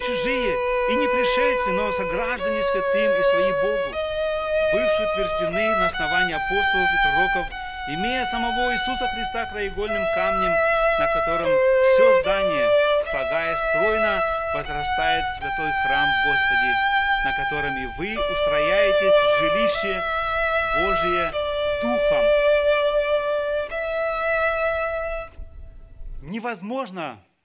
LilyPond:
\new Staff \with { instrumentName = "violin" } { \time 4/4 \tempo 4 = 76 b'2. cis''4~ | cis''4 dis''2 e''8 fis''8 | g''4. fis''2~ fis''8~ | fis''8 e''2 c''4 d''8~ |
d''8 e''2 fis''4 g''8~ | g''2. d''4~ | d''4 e''2 d''4~ | d''2 e''2 | }